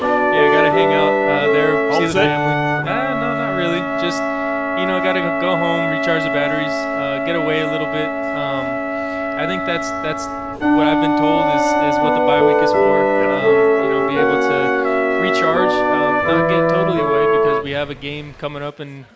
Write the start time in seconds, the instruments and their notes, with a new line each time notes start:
0.00 tuba B3, trombone D4, horn F#4, trumpet D5
0.34 tuba A3
0.71 tuba G3, horn B4, trumpet E5
1.40 tuba A3, trombone C#4, horn A4
2.11 tuba D3, trombone D4, trumpet F#5
2.83 tuba A3, trombone C#4, trumpet E5
10.60 trombone D4, tuba D4, trumpet F#5
11.31 tuba C#4
12.01 tuba B3, horn B4
12.37 tuba A3
12.72 tuba G3, trumpet E5
13.41 tuba A3, trombone C#4, horn A4
13.79 horn G4
14.14 tuba A#3, horn F#4, trumpet F#5
14.84 trumpet E5
15.51 tuba B3, trombone D4, trumpet D5
16.23 tuba E3, trombone E4, horn B4
16.95 tuba A3, horn A4, trumpet C#5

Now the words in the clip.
Yeah, I got to hang out uh, there, see the family. Ah, no, not really. Just, you know, got to go home, recharge the batteries, uh, get away a little bit. Um, I think that's that's what I've been told is is what the bye week is for. Yep. Um, you know, be able to recharge, um, not get totally away because we have a game coming up in a